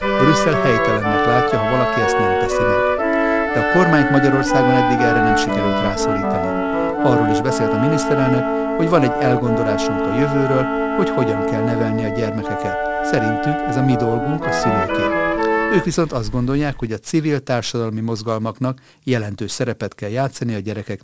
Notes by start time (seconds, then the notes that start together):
0.00 G3 G4 B4 D5
0.49 F#3 C#5 E5
0.75 E3
1.00 D3 A4 D5 F#5
1.50 A3 C#5 E5
1.98 A#3 F#4 F#5
2.48 B3 B4 D5
2.97 C#4 E4 A4 E5
3.46 D4 F#5
3.99 C#4
4.45 B3 B4 G5
4.96 A3 F#4 F#5
5.46 G3 B4 E5
5.93 A3 C#4 A4
6.20 G3 B3
6.41 F#3 C#4
6.71 E3
6.92 D3 D4 F#5
7.43 A3 C#4 E5
8.91 D3 D4 F#5
9.40 A3 C#4 E5
12.40 D4 F#5
13.87 D3
14.15 C#4
14.38 E3 B3 G#4 E5
14.61 F#3 A4
14.85 G#3 E4 B4 D5
15.10 E3 G#4
15.34 A3 A4 C#5